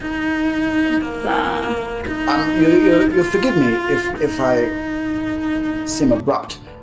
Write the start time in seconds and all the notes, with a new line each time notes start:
0.00 D#4
1.01 A#3
2.07 D#4
3.10 F4
4.16 D#4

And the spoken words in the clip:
It's, uh, Um, you, you, you'll forgive me if if I seem abrupt,